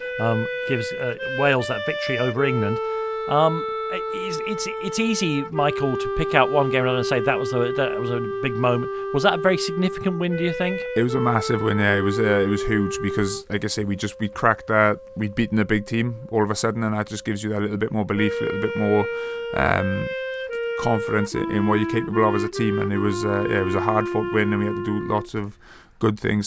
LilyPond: \new Staff \with { instrumentName = "clarinet" } { \time 4/4 \tempo 4 = 76 b'4. c''8 d''4 a'4~ | a'2. g'4~ | g'1~ | g'4 b'4 a'4 g'4~ |
g'4 c''2.~ | c''2. ais'4~ | ais'4 c''4 ais'4 e'4 | f'8 g'8 f'2. | }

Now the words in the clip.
um, gives uh, Wales that victory over England. Um, it's, it's it's easy, Michael, to pick out one game and say that was a that was a big moment. Was that a very significant win? Do you think? It was a massive win. Yeah, it was uh, it was huge because, like I say, we just we cracked that. We'd beaten a big team all of a sudden, and that just gives you that little bit more belief, a little bit more um, confidence in, what you're capable of as a team. And it was uh, yeah, it was a hard fought win, and we had to do lots of good things.